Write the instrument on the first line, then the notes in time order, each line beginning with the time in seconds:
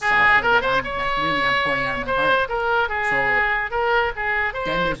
oboe
0.01 G#4
0.42 A#4
0.61 C5
0.84 C#5
2.06 C5
2.48 A#4
2.89 G#4
3.71 A#4
4.16 G#4
4.53 C5